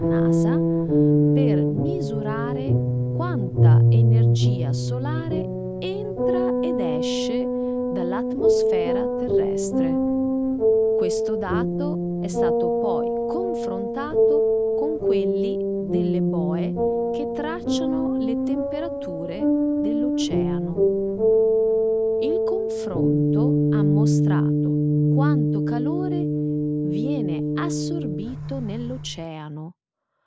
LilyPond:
\new Staff \with { instrumentName = "tuba" } { \time 4/4 \tempo 4 = 68 e4 d4 cis4 b,4 | ais,4 b,4 fis4 b4~ | b4. a8 b8 g8 c'4 | a4 f4 ais2 |
a4 g4 f4 ais4 | c'4 cis'4 d'4 f8 g8 | a2 d2~ | d1 | }